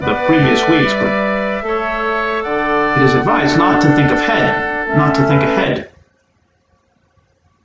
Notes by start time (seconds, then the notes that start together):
0.00 B3 B4 D5 F#5
0.41 A3
0.82 G3 E5
1.62 A3 A4 C#5
2.42 D3 D5 F#5
3.25 D4 A4
4.86 A3 C#4 E5
5.28 B4